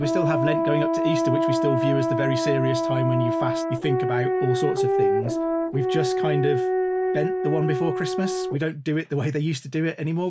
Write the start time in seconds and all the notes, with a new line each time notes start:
0.00 E4
3.81 F#4
4.76 G4
5.26 E4
5.72 F#4